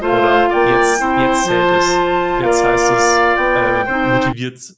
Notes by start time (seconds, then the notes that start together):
0.00 A3 F4 C5
0.06 F5
0.49 A#3 D5 G5
0.97 C4 E4 C5
1.43 F3 F4 A5
2.41 A#3 D5 F5
3.36 B3 G5
3.85 C4 D#4 C5